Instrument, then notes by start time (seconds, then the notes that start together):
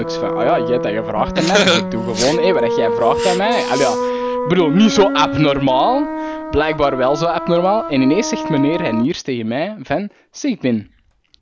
bassoon
0.00 E3
1.14 F#3
2.29 A#3
3.41 B3
4.53 C#4
5.67 D#4
6.80 E4
7.93 D#4